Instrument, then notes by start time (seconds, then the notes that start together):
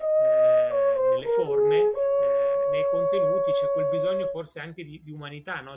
horn
0.00 D#5
0.70 C#5
0.95 C5
1.24 A#4
1.45 G#4
1.94 C#5